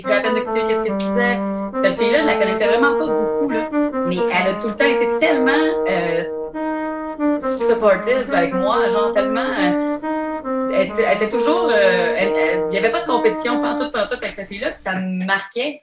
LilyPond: \new Staff \with { instrumentName = "bassoon" } { \time 4/4 \tempo 4 = 138 c'8 b8 a4 g2 | c'8 ais8 a4 ais4 dis4 | dis'8 d'8 c'8 ais8 gis4 ais4 | dis2. dis'4~ |
dis'8 d'8 c'8 ais8 gis4 cis'8 c'8 | ais4 c'4 d'4 dis'4 | c'4 gis4 ais2 | dis2 dis'4 d'4 | }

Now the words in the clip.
pris la peine d'écouter, qu'est-ce que tu faisais. Cette fille-là, je la connaissais vraiment pas beaucoup, là. Mais elle a tout le temps été tellement euh, supportive avec moi, genre tellement. Euh, elle, était toujours. Euh, il n'y avait pas de compétition pantoute, pantoute avec cette fille-là, puis ça me marquait